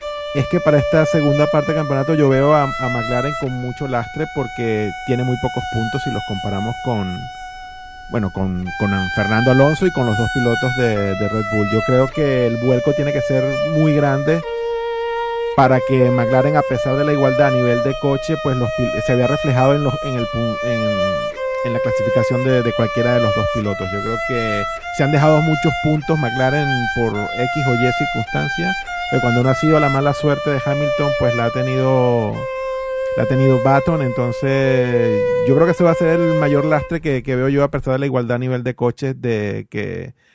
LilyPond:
\new Staff \with { instrumentName = "violin" } { \time 4/4 \tempo 4 = 52 d''2 e''4 fis''4~ | fis''2.~ fis''8 g''8~ | g''8 fis''4 e''4 d''4.~ | d''8 ais'4 c''4 d''4 dis''8~ |
dis''4. d''4 c''4 d''8~ | d''8 e''4 f''4 g''4 f''8~ | f''8 g''8 f''8 e''8 d''2 | c''2 b'4 c''4 | }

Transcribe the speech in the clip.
es que para esta segunda parte del campeonato yo veo a, a McLaren con mucho lastre porque tiene muy pocos puntos si los comparamos con, bueno, con, con, Fernando Alonso y con los dos pilotos de, de, Red Bull. Yo creo que el vuelco tiene que ser muy grande para que McLaren, a pesar de la igualdad a nivel de coche, pues los, se vea reflejado en, los, en, el, en, en la clasificación de, de, cualquiera de los dos pilotos. Yo creo que se han dejado muchos puntos McLaren por X o Y circunstancia. Pues cuando no ha sido la mala suerte de Hamilton, pues la ha tenido la ha tenido Baton, entonces yo creo que ese va a ser el mayor lastre que, que veo yo a pesar de la igualdad a nivel de coches de que,